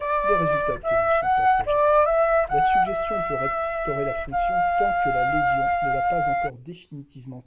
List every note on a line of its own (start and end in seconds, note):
0.00 0.78 D5
0.83 1.22 E5
1.22 1.62 F#5
1.66 2.05 D5
2.05 2.46 E5
2.48 2.85 F#5
2.85 4.28 E5
4.31 6.50 F5